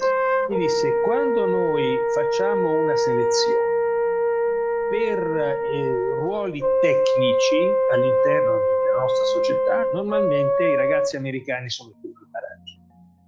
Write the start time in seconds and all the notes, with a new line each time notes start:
0.00 C5
0.51 A#4
6.60 C5
10.09 C#5